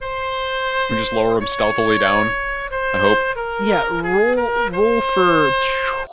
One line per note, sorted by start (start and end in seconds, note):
0.01 1.35 C5
1.40 2.70 C#5
2.70 3.35 C5
3.35 4.03 A#4
4.03 4.36 G#4
4.36 4.70 A#4
4.72 6.07 C5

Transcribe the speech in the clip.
We just lower them stealthily down. I hope. Yeah. Roll. Roll for